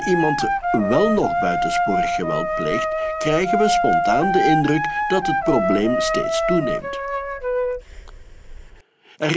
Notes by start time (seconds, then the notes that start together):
0.00 G#5
0.40 G5
0.61 F5
0.78 D#5
1.21 F5
2.21 D#5
3.42 F5
4.21 G5
4.60 G#5
5.21 G5
5.41 E5
5.83 D#5
6.22 E5
6.60 D#5
6.81 C#5
7.41 B4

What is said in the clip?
iemand wel nog buitensporig geweld pleegt, krijgen we spontaan de indruk dat het probleem steeds toeneemt. Er